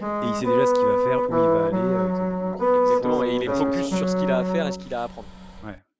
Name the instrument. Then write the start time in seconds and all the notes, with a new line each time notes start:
bassoon
0.00 G#3
0.43 B3
1.30 E3
1.71 F#3
2.58 B3
3.01 B2
3.45 C#3
3.90 F#3